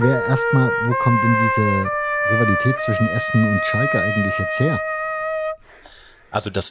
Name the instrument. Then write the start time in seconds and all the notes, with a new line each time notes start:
trumpet
0.00 A#4
0.90 C5
1.84 D5
2.77 D#5